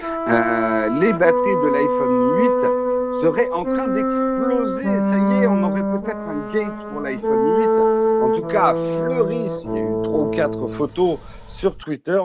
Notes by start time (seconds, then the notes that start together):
0.00 E4
1.20 B3
3.62 C4
4.82 G3
6.01 G#3
7.21 A3
8.39 E3
9.63 A2